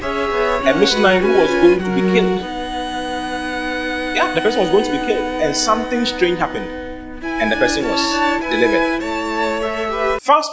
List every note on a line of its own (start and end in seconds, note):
0.00 0.30 C#4
0.00 0.59 G#4
0.00 0.90 C#5
0.00 0.61 E5
0.30 0.60 B3
0.59 0.89 A#3
0.59 0.89 C#4
0.59 1.21 F#5
0.89 1.03 G#3
0.89 1.48 F#4
0.89 1.04 B4
1.05 1.20 F#3
1.05 1.20 A#4
1.20 1.77 C#4
1.20 1.80 B4
1.20 1.79 G#5
1.48 1.78 F4
1.77 2.37 F#3
1.77 2.40 F#4
1.77 2.41 A#4
1.77 7.19 F#5
2.41 7.21 B3
2.41 7.21 D#4
2.41 7.80 B4
7.21 7.50 E4
7.21 9.61 E4
7.21 7.82 G#5
7.50 7.80 D4
7.80 8.10 C#4
7.80 8.40 C#5
7.80 8.41 A5
8.10 8.40 D4
8.40 9.00 E4
8.40 8.99 B4
8.40 9.00 G#5
8.99 10.19 A3
8.99 9.89 C#5
8.99 9.60 A5
9.61 9.89 A4
9.61 10.19 E5
9.89 10.19 G4
9.89 10.19 B4